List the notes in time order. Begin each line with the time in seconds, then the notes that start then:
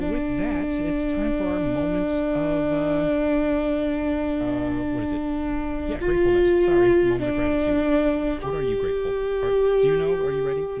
0.00 D4
6.00 F4
7.19 D4
8.41 G4